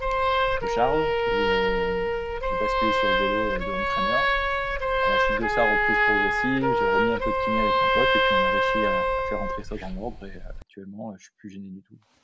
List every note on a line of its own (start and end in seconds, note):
0.00 0.60 C5
0.61 2.41 A#4
2.41 3.59 C5
3.59 4.79 C#5
4.80 5.40 C5
5.41 6.61 G#4
6.61 7.20 A#4
7.20 9.60 C5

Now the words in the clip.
charge, où euh, j'ai basculé sur le vélo et le home trainer. À la suite de ça, reprise progressive, j'ai remis un peu de kiné avec un pote, et puis on a réussi à, à faire rentrer ça dans l'ordre, et euh, actuellement, euh, je suis plus gêné du tout.